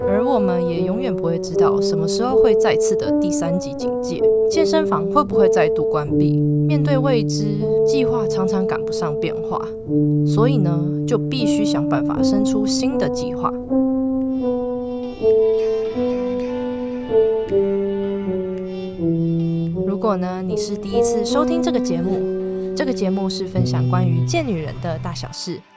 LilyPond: \new Staff \with { instrumentName = "tuba" } { \time 4/4 \tempo 4 = 79 b4 fis4 g4 a4 | d'8 cis'8 b8 a8 g4 a4 | d2 a2~ | a4 d2 d'4 |
c'4 b4 c'4 b4 | a4 b4. a8 g4 | fis4 e4 fis4 gis8 ais8 | b4 fis2 b,4 | }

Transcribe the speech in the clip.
而我们也永远不会知道，什么时候会再次的第三级警戒，健身房会不会再度关闭。面对未知，计划常常赶不上变化，所以呢，就必须想办法生出新的计划。如果呢，你是第一次收听这个节目，这个节目是分享关于贱女人的大小事，